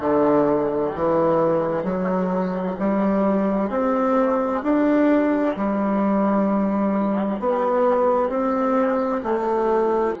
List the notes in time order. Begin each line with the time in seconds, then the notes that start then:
0.00 D3
0.95 E3
1.83 F#3
2.79 G3
3.69 C4
4.63 D4
5.56 G3
7.39 B3
8.29 C4
9.23 A3